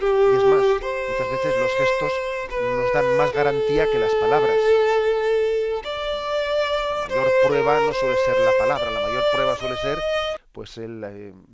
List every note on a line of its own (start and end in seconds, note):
0.00 0.81 G4
0.81 2.48 C5
2.50 3.32 B4
3.32 5.82 A4
5.83 7.08 D5
7.09 7.50 C5
7.50 7.91 A#4
7.91 8.74 C5
8.75 9.59 D5
9.59 10.37 D#5